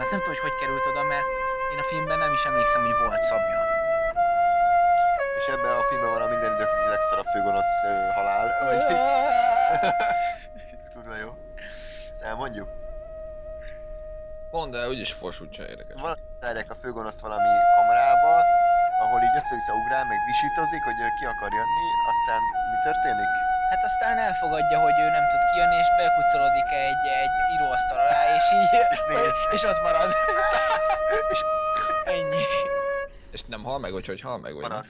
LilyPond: \new Staff \with { instrumentName = "flute" } { \time 4/4 \tempo 4 = 58 c''2 d''4 e''4 | f''4 cis''4 dis''4 f''4~ | f''2 dis''2~ | dis''1~ |
dis''8. f''4. fis''8 gis''4~ gis''16~ | gis''8. ais''4 fis''2 f''16~ | f''4.~ f''16 fis''4~ fis''16 f''4 | dis''2. cis''4 | }